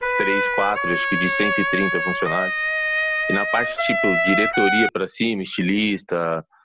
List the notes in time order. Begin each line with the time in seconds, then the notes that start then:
0.01 B4
0.74 C#5
2.24 D#5
3.77 E5
4.53 F#5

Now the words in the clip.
três, quatro, acho que de 130 funcionários. E na parte tipo diretoria para cima, estilista,